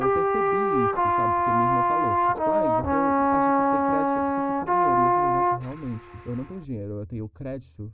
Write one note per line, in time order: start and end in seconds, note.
0.00 0.94 G4
0.95 2.36 F4
2.37 2.83 D#4
2.83 4.66 C#4
4.66 5.60 F4